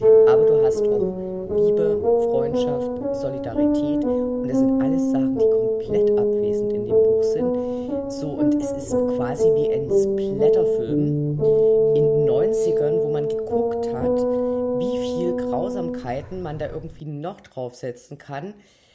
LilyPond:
\new Staff \with { instrumentName = "tuba" } { \time 4/4 \tempo 4 = 120 a4. gis8 fis4 gis4 | ais4 b4 cis'4 d'4 | b4 c'4.~ c'16 a4 gis16~ | gis4.~ gis16 a4 b4 cis'16~ |
cis'8. d'8 cis'8 b4 a4 g16~ | g8. a4 d4 a4~ a16~ | a2. ais4 | b1 | }